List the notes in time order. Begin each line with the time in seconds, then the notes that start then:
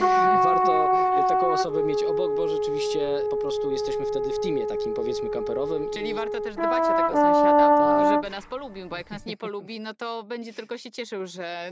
0.00 F#4
1.67 G#4
6.56 E4
7.12 D4